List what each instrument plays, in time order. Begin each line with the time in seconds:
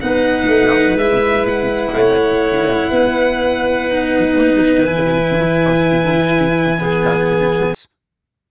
0.00 tuba B3, cello D#4, clarinet B4, violin F#5
0.47 tuba A3
0.94 tuba G#3, cello E4, violin E5
1.47 violin F#5
1.94 tuba A3, clarinet C#5
2.90 tuba B3, clarinet B4
3.90 cello D#4
4.84 tuba E3, cello E4, violin G#5
6.78 cello B3, clarinet G#4